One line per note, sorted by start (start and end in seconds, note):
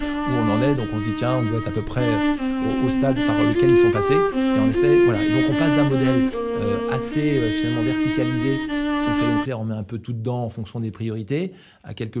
0.00 0.78 D4
0.78 1.96 D#4
1.98 2.37 D4
2.37 3.16 C4
3.16 3.54 D4
3.54 3.93 F4
3.93 4.32 G4
4.32 4.71 C4
4.74 5.13 F4
5.13 5.51 D#4
5.51 5.90 D4
5.90 6.29 C4
6.32 7.11 A#3
7.11 8.68 D#4
8.68 9.46 D4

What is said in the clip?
où on en est. Donc, on se dit, tiens, on doit être à peu près au, au stade par lequel ils sont passés. Et en effet, voilà. Et donc on passe d'un modèle euh, assez euh, finalement verticalisé où soyons clairs, on met un peu tout dedans en fonction des priorités, à quelque